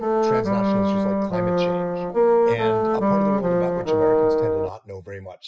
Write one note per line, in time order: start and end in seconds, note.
0.00 0.43 A3
0.44 1.29 G3
1.29 2.13 F3
2.13 2.56 A#3
2.57 2.99 A3
2.99 3.41 G3
3.41 3.84 F3
3.84 4.69 D#3